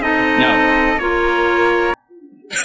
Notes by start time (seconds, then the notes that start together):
0.00 C4 D#4 A4 D#5
0.96 A#3 F4 A#4 C#5